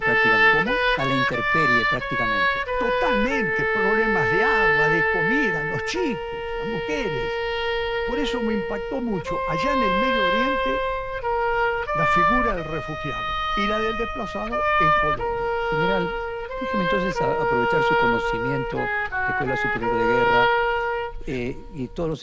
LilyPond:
\new Staff \with { instrumentName = "oboe" } { \time 4/4 \tempo 4 = 91 a'4 b'8 cis''8 d''4 cis''4 | b'4 a'2.~ | a'4 ais'2.~ | ais'2 c''2~ |
c''4 ais'4 d''4 dis''4~ | dis''2 d''4 ais'4~ | ais'4 c''4 ais'2~ | ais'8 gis'8 fis'8 gis'8 ais'2 | }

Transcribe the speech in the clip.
prácticamente. ¿Cómo? A la intemperie prácticamente. Totalmente. Problemas de agua, de comida, los chicos, las mujeres. Por eso me impactó mucho allá en el Medio Oriente la figura del refugiado y la del desplazado en Colombia. General, déjeme entonces aprovechar su conocimiento de Escuela Superior de Guerra eh, y todos los